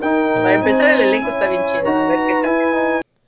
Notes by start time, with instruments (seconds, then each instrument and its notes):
0.00 tuba D#4, trombone D#4, horn A#4, trumpet G5
0.59 tuba C4, horn C5, trumpet G#5
1.21 tuba C#4, trombone E4, horn C#5
1.84 tuba D#4, trombone F#4, trumpet A#5
2.13 horn B4
2.43 tuba E4, trombone E4, trumpet G#5
2.72 trombone D#4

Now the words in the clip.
Para Ah. empezar el elenco está bien chido, a ver qué saca.